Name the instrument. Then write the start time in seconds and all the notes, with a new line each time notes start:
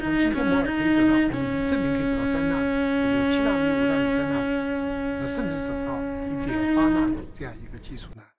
cello
0.00 D#4
0.33 C#4
0.65 D#4
1.31 C#4
6.47 D#4